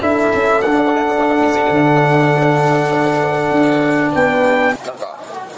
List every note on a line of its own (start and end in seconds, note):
0.00 0.32 D4
0.00 0.63 E4
0.00 4.13 A4
0.00 0.61 E5
0.34 0.64 C#4
0.61 1.70 D4
0.61 4.76 D4
0.61 4.13 F#5
1.70 3.51 D3
3.51 4.12 D4
4.14 4.76 B3
4.14 4.75 B4
4.14 4.76 G5